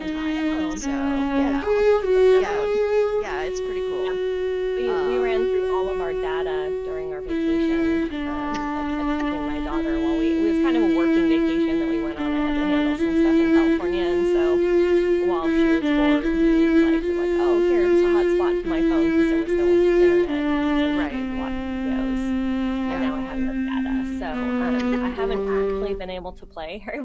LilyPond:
\new Staff \with { instrumentName = "viola" } { \time 4/4 \tempo 4 = 74 dis'4 cis'4 gis'8 fis'8 gis'4 | fis'1~ | fis'4 e'4 d'2 | e'2. d'4 |
e'4 f'2 e'8 d'8 | e'4 f'2 e'4 | f'4 d'4 c'2~ | c'2 b4 g4 | }